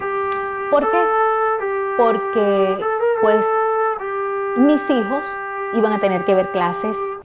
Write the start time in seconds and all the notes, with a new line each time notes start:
0.00 G4
0.81 A4
1.59 G4
2.80 A4
3.00 A#4
3.17 A4
3.99 G4